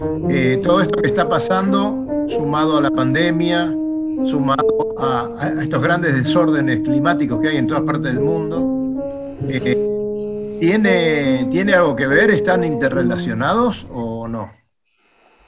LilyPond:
\new Staff \with { instrumentName = "tuba" } { \time 4/4 \tempo 4 = 144 dis8 f8 g8 dis8 gis4 ais4 | c'4 d'8 ais8 dis'2~ | dis'2 c'4 a4 | ais4 dis2 dis'4~ |
dis'8 d'4 dis'4 dis4 gis8~ | gis8 c'4 cis'4 cis8 gis4~ | gis2 ais4 c'4 | cis'4 gis4 ais4 f4 | }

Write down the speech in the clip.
eh, todo esto que está pasando, sumado a la pandemia, sumado a, estos grandes desórdenes climáticos que hay en todas partes del mundo, eh, ¿tiene, ¿tiene algo que ver? ¿Están interrelacionados o no?